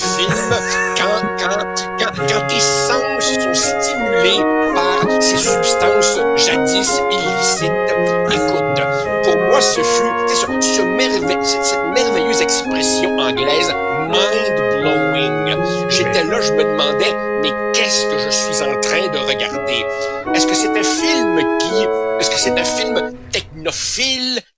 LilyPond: <<
  \new Staff \with { instrumentName = "trumpet" } { \time 4/4 \tempo 4 = 83 cis''2. f''4 | dis''4 f''4 dis''8 cis''8 dis''8 f''8~ | f''8 fis''4 f''4 dis''4 f''8~ | f''8 dis''4 cis''4 dis''4 f''8~ |
f''8 fis''4 gis''4 f''4 dis''8~ | dis''8 f''8 fis''8 gis''4 dis''4.~ | dis''2. e''4 | fis''4 gis''4 fis''2 | }
  \new Staff \with { instrumentName = "horn" } { \time 4/4 ais'2. cis''4~ | cis''8 dis''4 cis''8 ais'8 gis'4 c''8~ | c''8 ais'4 gis'8 ais'8 c''4 cis''8~ | cis''8 c''4 ais'4 gis'4.~ |
gis'8 ais'4 gis'4. ais'8 c''8~ | c''8 cis''2 c''4.~ | c''2. cis''4 | b'8 a'8 gis'4 cis''4 b'8 a'8 | }
  \new Staff \with { instrumentName = "trombone" } { \time 4/4 fis'2. gis'4~ | gis'4. ais'8 fis'8 f'8 dis'8 gis'8~ | gis'8 cis'8 dis'8 f'8 fis'8 gis'4.~ | gis'4 fis'8 f'4 dis'4 cis'8~ |
cis'4. dis'4 f'8 fis'8 gis'8~ | gis'1~ | gis'1 | fis'4 e'2 dis'4 | }
  \new Staff \with { instrumentName = "tuba" } { \time 4/4 fis2. cis4 | cis'8 c'8 cis'8 ais8 dis'8 cis'8 c'8 ais8 | gis8 ais8 c'8 cis'8 fis4 f8 dis8 | cis8 gis4 ais4 c'4 cis'8~ |
cis'8 ais4 c'4 cis'4 gis8~ | gis8 dis4 f8 fis8 gis4.~ | gis2. cis'4 | dis'4 e'4 a4 b4 | }
>>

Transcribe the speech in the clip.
film quand quand quand, quand tes sens sont stimulés par ces substances jadis illicites. Écoute, pour moi, ce fut ce, ce cette merveilleuse expression anglaise mind blowing. J'étais là, je me demandais mais qu'est-ce que je suis en train de regarder? Est-ce que c'est un film qui, est-ce que c'est un film technophile,